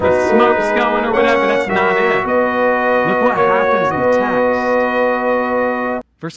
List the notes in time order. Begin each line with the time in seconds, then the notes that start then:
0.00 B3 D#4 F#4 B4
0.29 A#3
0.55 G#3 G#4
1.10 A#3 C#4 C#5 F#5
1.68 F#3 F#4 A#4 E5
2.24 B3 B4 D#5
3.35 A#3 C#5
3.90 B3 B4 D#5